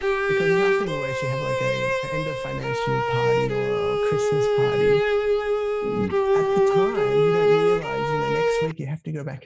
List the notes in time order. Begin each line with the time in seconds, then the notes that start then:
0.01 G4
0.87 C5
2.61 A#4
3.48 G#4
6.09 G4
6.94 G#4
7.82 A#4